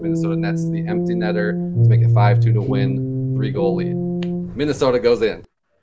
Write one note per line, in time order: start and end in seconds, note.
0.00 0.88 E3
0.88 1.74 F3
1.74 2.62 A#2
2.66 3.54 C3
3.56 4.44 F3